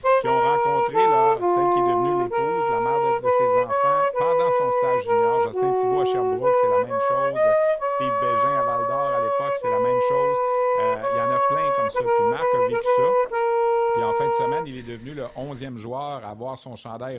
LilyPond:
\new Staff \with { instrumentName = "saxophone" } { \time 4/4 \tempo 4 = 131 c''8 ais'4. a'4 f'4~ | f'4 ais'2 b'4 | cis''4 b'2 ais'4 | fis'2 b'4 cis''4 |
dis''4 cis''2.~ | cis''4 b'2. | cis''2 b'16 ais'8. b'8. ais'16 | b'4 ais'2. | }